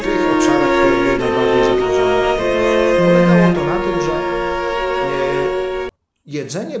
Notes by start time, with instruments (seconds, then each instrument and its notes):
0.00 cello D#4, viola F4, violin A#4 C#5
0.60 cello C#4
1.18 cello C4, viola F#4, violin A4 D#5
1.79 cello A#3, violin A#4
2.36 cello A3, viola F4, violin C5
2.97 cello F3
3.54 cello A#3, violin A#4 C#5
4.76 viola F#4